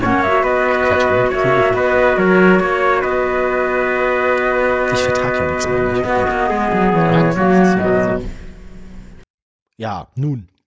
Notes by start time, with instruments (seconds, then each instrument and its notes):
0.00 cello A#3, clarinet C#4, trumpet C#5, flute F#5
0.22 clarinet F#4, flute E5
0.43 cello B3, trumpet B4, flute D#5
1.29 cello A#3, trumpet C#5, flute E5
1.73 cello B3, trumpet B4, flute D#5
2.17 cello F#3, trumpet A#4, flute C#5
2.59 cello A#3, trumpet C#5
3.00 cello B3, trumpet B4, flute D#5
5.65 cello B2
6.03 cello B3, clarinet B3, trumpet F#4
6.30 cello A#3
6.48 cello G#3, trumpet G#4
6.72 cello F#3
6.93 cello E3, flute C#5
7.35 cello F#3, clarinet A#3, trumpet F#4
7.77 cello B2, clarinet F#3, flute D#5